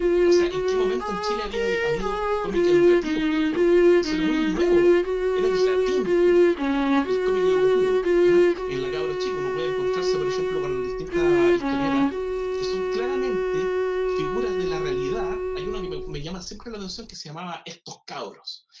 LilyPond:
\new Staff \with { instrumentName = "viola" } { \time 4/4 \tempo 4 = 119 f'4 fis'4 gis'4 ais'4 | gis'4 f'4 dis'4 f'4 | dis'4 f'4 fis'2 | f'4 cis'4 fis'2 |
f'4 fis'2.~ | fis'2 f'4 cis'4 | fis'1~ | fis'1 | }